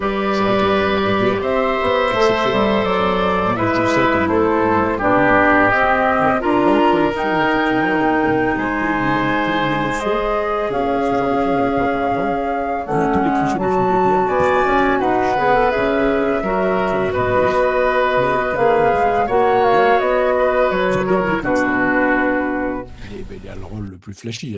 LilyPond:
<<
  \new Staff \with { instrumentName = "flute" } { \time 4/4 \tempo 4 = 84 d''2 e''2 | d''4 e''4 c''4 d''4 | dis''4 ais''4 g''2 | gis''2 dis''4 f''4~ |
f''2 fis''4 a''4 | gis''4 fis''4 e''2 | dis''2 f''4 fis''8 f''8 | dis''4 cis''4 b'2 | }
  \new Staff \with { instrumentName = "oboe" } { \time 4/4 b'2 c''2~ | c''4 b'4 a'4 g'4~ | g'4 ais'2. | c''2. cis''4~ |
cis''1 | d''4 b'2 ais'4 | b'2. cis''4~ | cis''8 b'4 ais'8 fis'2 | }
  \new Staff \with { instrumentName = "clarinet" } { \time 4/4 g'2. a'4~ | a'4 e'2 d'4 | c'4 f'4 dis'2~ | dis'2 gis'2~ |
gis'2 cis'4 fis'4~ | fis'4. gis'16 a'16 gis'4 fis'4~ | fis'2 gis'4 fis'4~ | fis'4.~ fis'16 e'16 d'2 | }
  \new Staff \with { instrumentName = "bassoon" } { \time 4/4 g2 c'8 b8 a8 g8 | fis4 gis4 a4 b4 | c'4 d'4 dis'4 dis4 | gis2. cis'4~ |
cis'2 a8 gis8 fis4 | b8 cis'8 dis'8 b8 cis'4 fis4 | b2 ais8 gis8 ais4 | b4 fis4 b,2 | }
>>